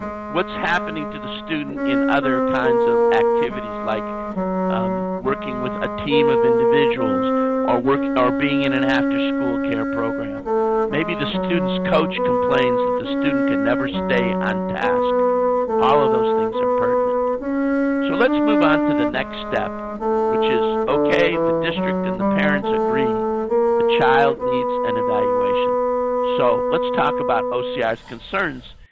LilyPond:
\new Staff \with { instrumentName = "bassoon" } { \time 4/4 \tempo 4 = 69 gis2 cis'8 c'8 ais4 | gis4 fis4 gis4 ais4 | c'4 cis'2. | a8 gis8 fis4 b4 cis'4 |
fis4 b4 a4 b4 | cis'4 d'4 gis4 a4 | d8 e8 fis8 g8 a4 ais4 | b1 | }